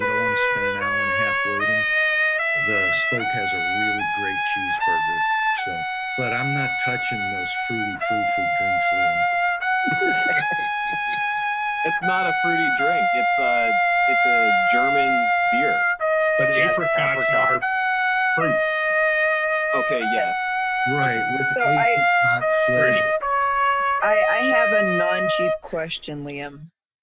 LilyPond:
\new Staff \with { instrumentName = "trumpet" } { \time 4/4 \tempo 4 = 75 b'4 cis''4 dis''4 e''4 | fis''4 gis''4 a''4 fis''4~ | fis''2 f''2 | fis''4 gis''2 fis''4 |
f''1 | dis''4 e''4 fis''4 dis''4~ | dis''4 fis''2 f''4 | dis''4 cis''4 dis''2 | }